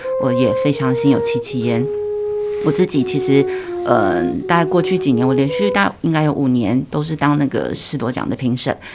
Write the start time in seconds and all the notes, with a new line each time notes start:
0.00 C5
0.72 A#4
1.46 G#4
2.90 F#4
3.63 F4
4.39 F#4
5.10 G#4
5.45 B4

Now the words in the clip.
我也非常心有戚戚焉。我自己其实。呃，大概过去几年，我连续大应该有五年都是当那个师铎奖的评审。